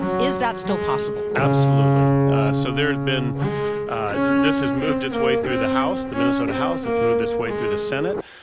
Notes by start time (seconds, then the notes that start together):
0.00 F#3
0.68 G#3
1.38 C#3
3.42 G#3
4.11 C#4
4.79 C4
5.11 A#3
5.46 C4
6.13 C#4
6.50 C4
6.83 A#3
7.48 G#3